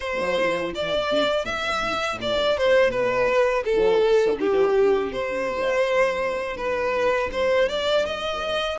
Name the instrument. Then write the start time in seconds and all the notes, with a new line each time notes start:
violin
0.00 C5
0.74 D5
1.45 E5
2.21 D5
2.57 C5
2.90 B4
3.64 A4
4.39 G4
5.12 C5
6.57 B4
7.32 C5
7.69 D5
8.05 D#5